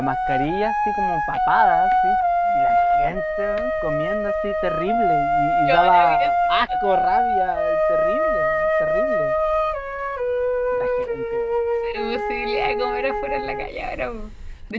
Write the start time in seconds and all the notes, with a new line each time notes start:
0.00 F#5
0.47 G#5
1.34 F#5
2.21 F5
3.12 D#5
4.85 F5
6.66 F#5
7.54 D#5
9.73 C#5
10.17 B4
11.06 A#4
11.94 G#4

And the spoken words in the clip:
mascarilla así como papada, así, y la gente ¿no? comiendo así terrible, y, daba asco, rabia, terrible, ¿no? terrible. La gente, ¿no? Cero posibilidad de comer afuera en la calle ahora. De